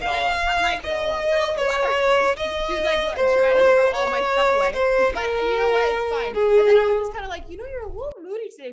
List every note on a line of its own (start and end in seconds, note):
0.00 0.79 F5
0.83 1.57 D#5
1.57 2.36 C#5
2.36 3.15 D#5
3.16 3.93 C5
3.93 4.72 C#5
4.73 5.13 C5
5.15 6.33 A#4
6.33 7.12 G#4